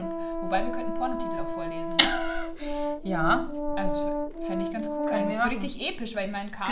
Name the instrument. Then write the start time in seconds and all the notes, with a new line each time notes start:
horn
0.00 E4
2.59 D4
3.03 E4
3.46 D4
4.33 E4
4.74 D4